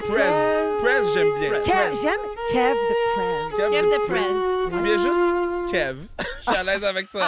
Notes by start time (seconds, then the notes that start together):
0.00 G#4
2.35 A#4
3.50 G#4
4.12 F#4
4.70 F4